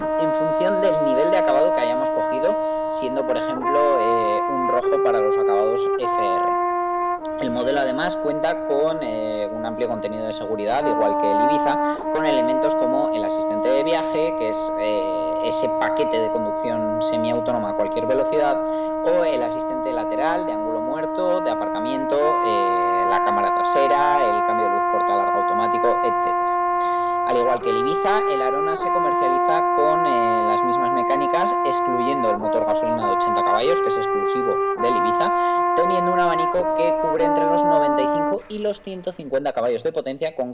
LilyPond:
\new Staff \with { instrumentName = "trombone" } { \time 4/4 \tempo 4 = 50 dis'2. f'4 | g'4 f'4 dis'2~ | dis'4 d'4 dis'2~ | dis'1~ |
dis'2~ dis'8 f'4.~ | f'2. g'4 | f'2. dis'8 f'8 | g'4 f'4. dis'8 d'4 | }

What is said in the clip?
en función del nivel de acabado que hayamos cogido, siendo por ejemplo eh, un rojo para los acabados FR. El modelo además cuenta con eh, un amplio contenido de seguridad, igual que el Ibiza, con elementos como el asistente de viaje, que es eh, ese paquete de conducción semiautónoma a cualquier velocidad, o el asistente lateral de ángulo muerto, de aparcamiento, eh, la cámara trasera, el cambio de luz corta larga automático, etcétera. Al igual que el Ibiza, el Arona se comercializa con eh, las mismas mecánicas, excluyendo el motor gasolina de 80 caballos, que es exclusivo del Ibiza, teniendo un abanico que cubre entre los 95 y los 150 caballos de potencia, con